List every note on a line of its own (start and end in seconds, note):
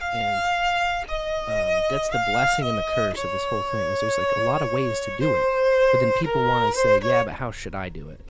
0.00 1.03 F5
1.08 2.11 D#5
2.11 2.61 F5
2.61 3.13 D#5
3.15 5.20 C#5
5.20 6.24 C5
6.24 6.75 A#4
6.75 7.01 C5
7.02 7.27 C#5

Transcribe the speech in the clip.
and um, that's the blessing and the curse of this whole thing. Is there's like a lot of ways to do it, but then people want to say, yeah, but how should I do it?